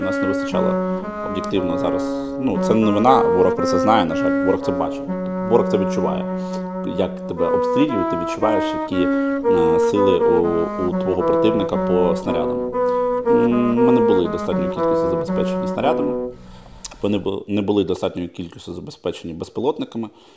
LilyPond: \new Staff \with { instrumentName = "bassoon" } { \time 4/4 \tempo 4 = 118 cis'4 fis4 gis4 cis4~ | cis4 fis8 gis8 ais4 c'4 | cis'4 cis4 fis2~ | fis2~ fis8 b4 e'8~ |
e'8 dis'4 cis'4 ais4 b8 | ais8 gis4 fis8 e4 fis4 | b,4 b4 ais8 gis8 ais4 | gis8 fis8 e4 fis4 b,4 | }